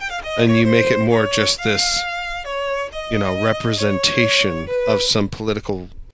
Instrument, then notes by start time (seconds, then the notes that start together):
violin
0.00 G5
0.09 F5
0.23 D#5
0.47 C#5
0.63 C5
1.10 C#5
1.58 F5
2.44 C#5
2.92 D#5
3.78 C#5
4.66 B4